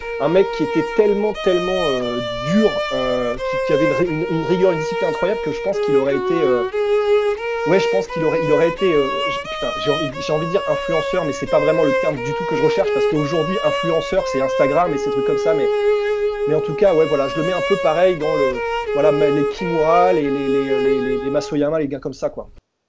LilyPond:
\new Staff \with { instrumentName = "violin" } { \time 4/4 \tempo 4 = 89 ais'2 dis''4 d''4~ | d''4 c''4 ais'2~ | ais'8 gis'8 fis'4 gis'4 ais'4 | b'4 cis''4 dis''4 cis''4~ |
cis''4 c''4 ais'4 gis'8 cis''8~ | cis''4 c''4 gis'2~ | gis'4 cis''2 c''8 ais'8 | gis'4 ais'4 gis'2 | }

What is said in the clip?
Un mec qui était tellement tellement euh, dur euh, qui, avait une, rigueur une discipline incroyable que je pense qu'il aurait été ouais je pense qu'il aurait il aurait été putain j'ai envie, j'ai envie de dire influenceur mais c'est pas vraiment le terme du tout que je recherche parce qu'aujourd'hui influenceur c'est Instagram et ces trucs comme ça mais mais en tout cas ouais voilà je le mets un peu pareil dans le voilà, les Kimura, les, les, les, les, les Masoyama, les gars comme ça, quoi.